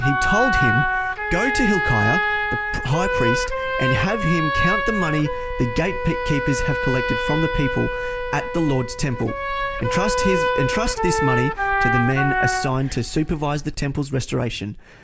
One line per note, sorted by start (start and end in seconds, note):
0.00 1.15 F#4
1.16 2.89 G#4
2.92 3.49 B4
3.50 4.06 C5
4.06 5.21 C#5
5.24 9.26 B4
9.26 9.82 C#5
9.82 10.96 B4
10.96 11.54 A4
11.56 12.14 G4
12.14 12.72 F#4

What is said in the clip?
He told him, Go to Hilkiah, the high priest, and have him count the money the gatekeepers have collected from the people at the Lord's temple. Entrust his entrust this money to the men assigned to supervise the temple's restoration.